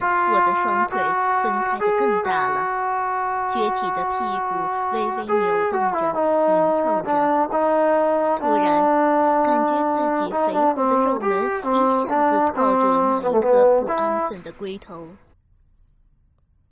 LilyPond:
\new Staff \with { instrumentName = "trombone" } { \time 4/4 \tempo 4 = 134 f'2 fis'2 | gis'4 fis'2.~ | fis'2.~ fis'8. gis'16~ | gis'8. fis'8 e'8 dis'2 d'16~ |
d'8. dis'2 d'4~ d'16~ | d'2. dis'8 d'8 | c'4 g'4 c'4 d'4 | c'4. b16 a16 b4 e'4 | }